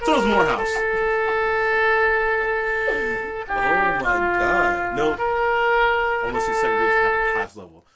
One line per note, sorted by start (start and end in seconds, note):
0.00 0.57 A#4
0.57 3.45 A4
3.47 4.03 G4
4.03 5.18 F4
5.18 6.33 A#4
6.33 7.46 A4